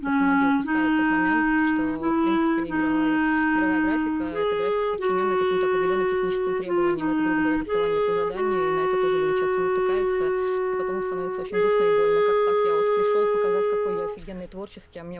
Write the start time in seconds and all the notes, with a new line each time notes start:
0.00 C#4
0.64 D#4
1.99 E4
2.67 D#4
4.31 G#4
4.98 F#4
6.65 F4
6.96 D#4
7.65 G#4
8.34 F#4
11.50 G#4